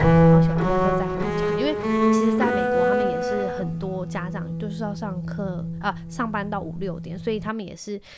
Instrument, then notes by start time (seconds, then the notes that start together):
double bass
0.00 E3
0.62 F#3
1.22 G#3
1.82 A3
2.43 B3
3.61 E3